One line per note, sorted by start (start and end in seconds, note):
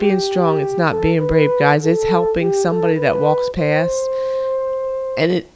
0.00 0.88 G4
0.89 1.17 A4
1.17 1.77 B4
1.80 2.39 A4
2.39 2.68 G4
2.68 2.94 A4
2.94 3.54 B4
3.55 5.34 C5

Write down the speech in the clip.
being strong, it's not being brave, guys. It's helping somebody that walks past. And it,